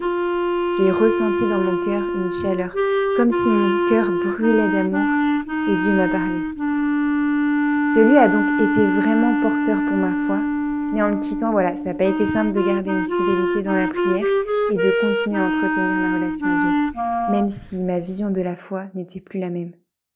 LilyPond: \new Staff \with { instrumentName = "clarinet" } { \time 4/4 \tempo 4 = 110 f'1~ | f'4 g'4 f'2 | dis'4 d'4 dis'2 | d'1~ |
d'1~ | d'2 dis'4 f'8 dis'8 | f'4 dis'8 f'8 g'8 gis'8 ais'4 | dis'2 d'4 ais4 | }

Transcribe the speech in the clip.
J'ai ressenti dans mon cœur une chaleur, comme si mon cœur brûlait d'amour, et Dieu m'a parlé. Ce lieu a donc été vraiment porteur pour ma foi, mais en le quittant, voilà, ça n'a pas été simple de garder une fidélité dans la prière et de continuer à entretenir ma relation à Dieu, même si ma vision de la foi n'était plus la même.